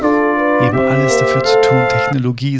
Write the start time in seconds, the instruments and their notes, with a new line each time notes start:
0.00 tuba D4, trombone F4, horn A4, trumpet D5
0.36 horn B4
0.72 tuba C4, trombone G4, horn C5, trumpet E5
1.07 tuba A#3
1.43 tuba A3, trombone A4, trumpet F5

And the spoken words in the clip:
eben alles dafür zu tun, Technologie